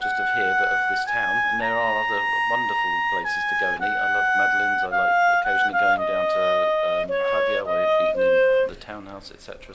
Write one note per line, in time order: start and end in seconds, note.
0.00 1.06 F#5
1.06 1.60 G#5
1.61 3.24 A#5
3.24 3.78 G#5
3.79 4.88 F#5
4.90 5.43 F5
5.43 5.71 F#5
5.71 5.97 F5
5.97 7.06 D#5
7.08 7.63 C#5
7.65 8.14 D#5
8.14 8.69 C5